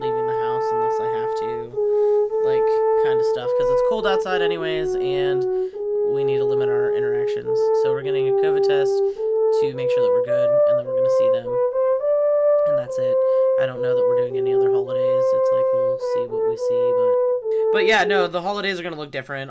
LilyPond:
\new Staff \with { instrumentName = "horn" } { \time 4/4 \tempo 4 = 105 a'2. gis'4 | a'2 b'4 a'8 gis'8 | fis'2 gis'2~ | gis'4 a'4 g'2 |
a'4 b'4 d''4 c''4 | b'8 c''8 d''4. c''4. | b'4 g'4 c''2 | b'8 a'8 b'4. a'4 gis'8 | }